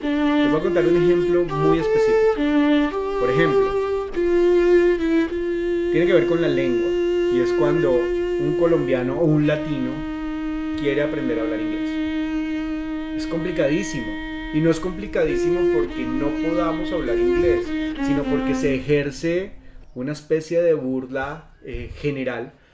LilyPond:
\new Staff \with { instrumentName = "viola" } { \time 4/4 \tempo 4 = 102 d'4 f'4. g'8 a'4 | d'4 g'2 f'4~ | f'8 e'8 f'2.~ | f'1 |
dis'1~ | dis'1~ | dis'2 f'4 dis'4~ | dis'4 f'4 dis'8 cis'8 c'4 | }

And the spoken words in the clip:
Les voy a contar un ejemplo muy específico. Por ejemplo, tiene que ver con la lengua y es cuando un colombiano o un latino quiere aprender a hablar inglés. Es complicadísimo. Y no es complicadísimo porque no podamos hablar inglés, sino porque se ejerce una especie de burla eh, general